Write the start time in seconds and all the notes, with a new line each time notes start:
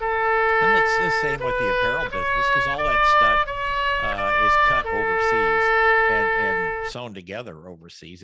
0.00 A4
1.40 B4
2.11 C#5
2.77 D5
3.46 C#5
4.17 D5
4.84 A4